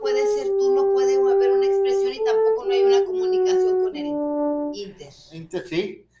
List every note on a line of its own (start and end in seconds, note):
0.00 0.41 G#4
0.41 2.15 G4
2.16 2.60 A4
2.63 3.05 G4
3.05 3.92 F#4
3.92 4.79 D4